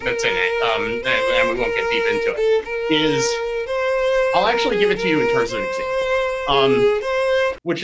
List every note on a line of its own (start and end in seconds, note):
0.00 1.02 A#4
1.02 1.54 C5
1.56 2.34 A#4
2.36 2.62 A4
2.64 3.66 A#4
3.66 4.44 C5
4.44 4.70 A#4
4.70 4.96 G#4
4.96 5.48 A#4
5.48 6.50 C5
6.50 7.01 G#4
7.01 7.53 C5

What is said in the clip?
that's in it, um, and we won't get deep into it. Is I'll actually give it to you in terms of an example, um, which